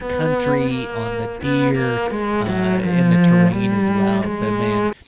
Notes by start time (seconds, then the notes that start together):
0.00 B3
0.70 A#3
1.42 B3
1.75 A#3
2.10 G#3
2.47 F#3
2.83 F3
3.52 G3
4.24 G#3